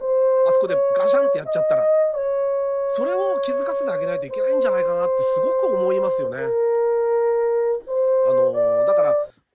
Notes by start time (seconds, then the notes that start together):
0.00 C5
0.67 C#5
1.45 D#5
2.14 C#5
4.29 C5
6.37 A#4
7.86 C5
8.53 D5